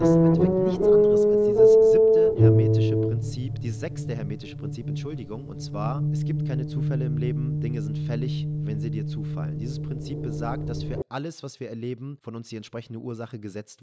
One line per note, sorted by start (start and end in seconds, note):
0.00 0.37 E3
0.39 0.78 F#3
0.80 1.55 G#3
1.55 2.34 A3
2.37 3.14 A2
3.14 11.02 D3